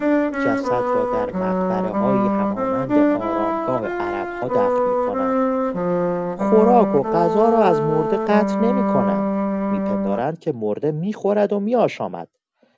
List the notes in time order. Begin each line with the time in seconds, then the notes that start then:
0.00 D4
0.31 C#4
0.62 B3
1.32 F#3
1.91 G3
2.55 C4
2.88 D4
3.19 E4
3.82 F4
4.48 B3
5.12 C4
5.73 F3
6.37 G3
7.02 A3
8.29 G3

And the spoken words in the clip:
جسد را در مقبره های همانند آرامگاه عرب ها دفن می کنند. خوراک و غذا را از مرده قطع نمی کنند. میپندارند که مرده می‌خورد و میآشامد.